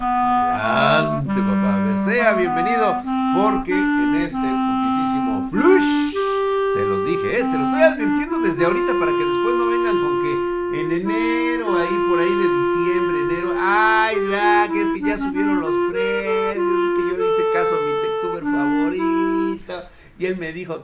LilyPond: \new Staff \with { instrumentName = "clarinet" } { \time 4/4 \tempo 4 = 98 b4 a4 g4. a8 | b4 c'4 d'4 c'4~ | c'4 d'4 g'2 | c'4 d'8 e'8 f'2~ |
f'2 e'4 f'4~ | f'2. g'8 f'8 | e'8 d'16 cis'16 d'8 f'8 ais'8 a'8 f'4 | a'2 d'4 e'4 | }